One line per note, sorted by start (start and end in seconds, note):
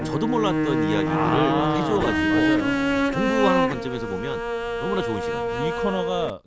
0.00 2.00 D#3
2.04 2.59 D#4
2.59 3.12 C#4
3.12 3.70 C4
3.71 6.29 A#3